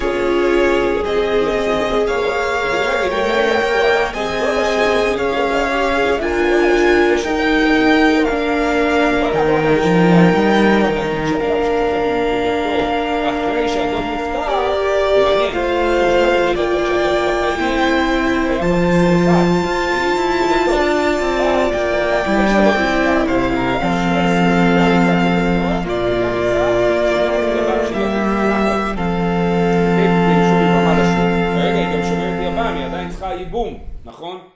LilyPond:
<<
  \new Staff \with { instrumentName = "violin" } { \time 4/4 \tempo 4 = 58 cis''4 dis''4 f''4 g''4 | gis''4 f''4 gis''4 g''4 | f''4 g''2 f''4~ | f''2 d''4 f''4 |
g''2 a''2~ | a''4 g''4. f''4.~ | f''4 d''2 e''4 | f''1 | }
  \new Staff \with { instrumentName = "violin" } { \time 4/4 gis'2 cis''2 | dis''4 cis''4 ais'2~ | ais'1~ | ais'2. c''4 |
d''4 c''2. | d''2~ d''8 c''16 ais'16 a'4~ | a'4 f'2 g'4 | a'1 | }
  \new Staff \with { instrumentName = "viola" } { \time 4/4 f'4 gis'2 ais'4 | gis'4. g'16 gis'16 f'4 dis'4 | d'4 dis'2 d'4~ | d'2 g'4 f'4~ |
f'4 e'4 f'2~ | f'4. e'16 d'16 e'4 c'4~ | c'4 ais2. | c'1 | }
  \new Staff \with { instrumentName = "cello" } { \time 4/4 cis'4 c'4 ais4 a8 ais8 | c'4 cis'4 d'4 dis'4 | ais4 dis8 f8 g8 dis8 ais4~ | ais2. a4 |
ais4 c'4 f4 f'8 e'8 | d'8 c'8 ais8 g8 c'8 c8 f4~ | f4 ais,4 ais8 a8 g4 | f1 | }
>>